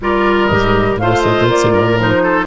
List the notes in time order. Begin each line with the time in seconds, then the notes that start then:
0.01 G3 F4 A#4 D5
0.46 G4 D#5
0.99 A3 F4 C5 F5
1.22 D#5
1.47 A#3 D5
1.72 A#4
1.98 F3 D#4 C5
2.23 A4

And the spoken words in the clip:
Also du brauchst da trotzdem auch mal